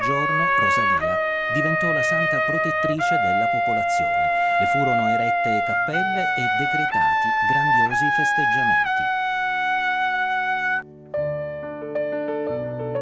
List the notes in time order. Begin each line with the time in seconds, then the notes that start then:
0.00 C#5
1.00 D#5
2.98 F5
5.92 F#5
6.91 A5
7.90 G#5
8.85 F#5